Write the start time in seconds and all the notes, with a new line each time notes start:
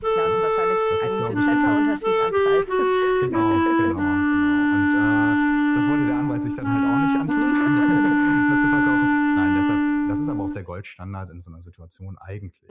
0.02 A4
1.32 D4
2.01 A4
2.31 G4
2.67 F#4
3.29 E4
3.95 D4
6.59 C#4
7.25 D4